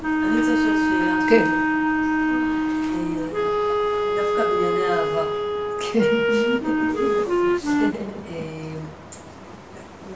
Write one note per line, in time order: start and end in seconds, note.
0.00 3.30 D#4
3.31 5.95 G#4
5.96 6.61 A#4
6.61 6.93 D#4
6.93 7.26 G#4
7.26 7.59 F4
7.62 7.92 D4